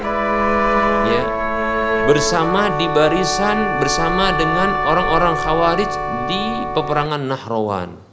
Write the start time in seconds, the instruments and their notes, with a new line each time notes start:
0.00 cello G#3, trombone E4, violin B4, oboe D5
1.16 cello A3, violin A4, oboe C#5
2.36 cello D3, trombone F#4, oboe D5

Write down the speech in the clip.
ya bersama di barisan bersama dengan orang-orang khawarij di peperangan Nahrawan.